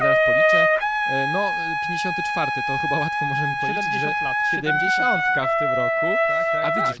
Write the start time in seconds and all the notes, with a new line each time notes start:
0.00 D#5
0.79 G#5
4.65 F#5
5.42 E5